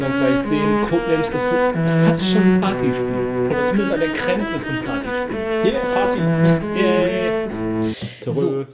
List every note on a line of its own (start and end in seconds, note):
0.01 0.44 C#4
0.44 0.88 G#3
0.88 1.32 A#3
1.32 1.74 B3
1.74 2.18 E3
2.20 2.65 F#3
2.65 3.52 B2
3.52 3.74 B3
3.76 3.95 C#4
3.95 4.17 D#4
4.18 4.39 B3
4.39 4.61 E4
4.62 4.84 D#4
4.85 5.05 C#4
5.05 5.27 B3
5.32 5.73 A3
5.73 6.17 B3
6.18 6.61 E3
6.61 7.05 G#3
7.06 7.50 A3
7.52 7.94 A2